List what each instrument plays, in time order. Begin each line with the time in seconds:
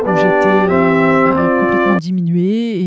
0.00 tuba B3, trombone D4, horn G4, trumpet D5
0.68 trombone C4, tuba C4, trumpet E5
1.36 horn F4, trumpet D5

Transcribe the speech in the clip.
où j'étais bah, complètement diminuée.